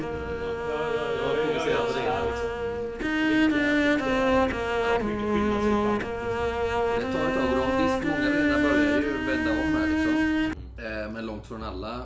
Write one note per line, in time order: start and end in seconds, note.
0.00 3.00 A#3
3.01 3.50 D#4
3.50 3.99 D4
3.99 4.49 C4
4.50 5.00 A#3
5.00 6.00 G#3
6.01 7.01 A#3
7.01 8.01 C4
8.02 9.02 D4
9.02 10.52 D#4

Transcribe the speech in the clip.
Jag är... Ja, jag, jag, Jag jag, jag, gör på så det. här liksom. Mm. Jag vinkar att de ska Ja, de, skynda, skynda sig framåt liksom. och det tar ett tag och de, visst många renar börjar ju vända om här liksom. Eh, men långt från alla.